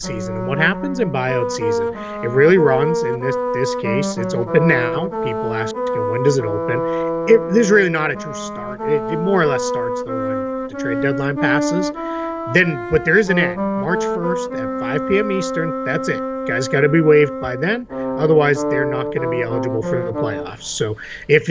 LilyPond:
\new Staff \with { instrumentName = "bassoon" } { \time 4/4 \tempo 4 = 94 fis2 b8 ais8 gis4 | ais4 b4 g8 fis8 e4 | a4 b4 e2~ | e8. gis4 a4 b4 c'16~ |
c'8. cis'4 d'4 e'4 f'16~ | f'8. f8 g8 a8 b8 c'4~ c'16~ | c'1 | c4 d4 e8 c8 f8 d8 | }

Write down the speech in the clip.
season. And what happens in buyout season? It really runs in this this case. It's open now. People ask, when does it open? It, there's really not a true start. It, it more or less starts though when the trade deadline passes. Then, but there is an end. March 1st at 5 p.m. Eastern. That's it. Guys got to be waived by then. Otherwise, they're not going to be eligible for the playoffs. So, if